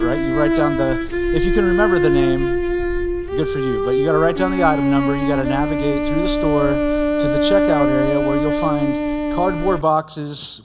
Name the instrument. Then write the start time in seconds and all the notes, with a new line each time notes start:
viola
0.00 E4
1.10 F4
3.28 G4
4.35 C#4
5.43 D4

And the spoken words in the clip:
right? You write down the, if you can remember the name, good for you. But you got to write down the item number. You got to navigate through the store to the checkout area where you'll find cardboard boxes